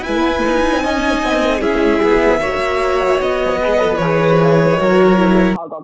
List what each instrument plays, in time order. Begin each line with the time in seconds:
0.00 cello E4, viola E4, violin B4 G#5
0.45 cello D#4
0.82 cello C#4, viola D#4, violin D#5
1.22 cello C4
1.60 cello C#4, viola E4, violin G#4 E5
2.02 cello B3
2.40 cello A#3, viola F#4, violin C#5
3.18 cello B3, violin D#5
3.61 viola G#4, violin B4
3.78 viola A4
3.96 cello E3, viola G#4, violin C#5
4.78 cello F#3, viola F#4, violin A#4
5.17 viola E4